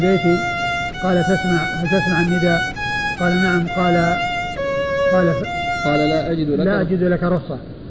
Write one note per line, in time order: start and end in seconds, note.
0.00 0.91 F5
0.93 1.84 F#5
1.84 2.27 G#5
2.27 2.73 F#5
2.75 3.17 G#5
3.17 3.62 F#5
3.67 4.56 F5
4.56 5.43 C#5
5.43 6.34 F5